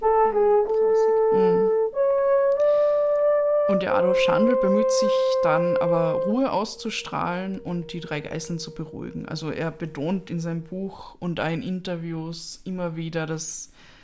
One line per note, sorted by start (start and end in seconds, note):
0.01 0.33 A4
0.33 0.65 G#4
0.66 1.93 A4
1.93 2.56 C#5
2.56 3.85 D5
3.87 6.44 C5
6.44 10.94 A#4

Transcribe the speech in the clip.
Ja, grausig. Mhm. Und der Adolf Schandl bemüht sich dann aber Ruhe auszustrahlen und die drei Geiseln zu beruhigen. Also er betont in seinem Buch und auch in Interviews immer wieder, dass,